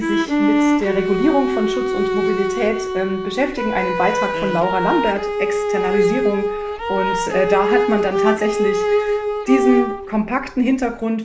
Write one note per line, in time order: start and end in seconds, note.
0.00 0.27 E4
0.28 0.82 D4
0.84 3.54 F#4
3.56 4.61 B4
4.61 5.15 A#4
5.16 6.78 G#4
6.78 7.30 A#4
7.30 8.10 G#4
8.10 8.37 G4
8.39 9.46 G#4
9.46 10.00 G4